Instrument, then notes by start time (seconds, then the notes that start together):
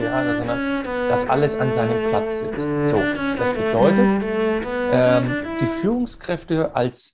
cello
0.00 D4
0.47 C#4
0.85 B3
1.27 A3
2.56 D3
2.96 D4
3.16 C#4
3.37 B3
3.55 A3
3.79 G3
4.21 A3
4.63 B3
5.03 C#4
5.26 D4
5.44 E4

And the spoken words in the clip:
ja, sondern dass alles an seinem Platz sitzt. So, das bedeutet, ähm, die Führungskräfte als